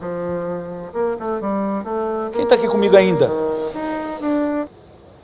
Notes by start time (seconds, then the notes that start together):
0.00 F3
0.93 A#3
1.19 A3
1.41 G3
1.84 A3
2.33 A#3
3.24 D#3
3.74 D#4
4.20 D4